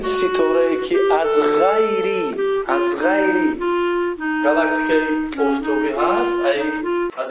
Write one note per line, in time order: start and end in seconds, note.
0.01 0.90 F#4
0.90 1.20 G4
1.20 2.35 A4
2.35 2.64 G4
2.67 2.96 F4
2.97 3.56 D#4
3.57 4.16 F4
4.16 5.33 D#4
5.33 5.60 C#4
5.60 5.90 D#4
5.95 6.55 F4
6.56 6.82 D#4
6.82 7.10 F4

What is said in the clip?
ستاره که از غیری از غیری گالاکتیکای افتوبی هست ای از